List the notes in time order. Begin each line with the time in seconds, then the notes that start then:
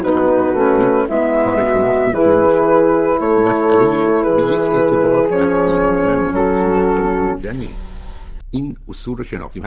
0.00 B3 D#4 F#4 B4
0.53 A3 C#4
1.07 G#3 B3 E4 E5
1.61 F#4
2.12 E3 E4 G#4 B4
3.19 A3 A4 C#5
4.23 E3 G#4 B4
5.29 F3 C#4 C#5
6.32 F#3 F#4 A4